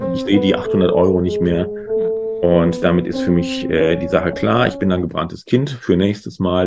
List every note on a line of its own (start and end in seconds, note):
0.00 0.29 C4
0.33 0.63 B3
0.63 1.25 A3
1.25 1.86 G#3
1.86 2.48 A3
2.48 3.11 B3
3.12 3.74 C4
3.75 5.00 C#4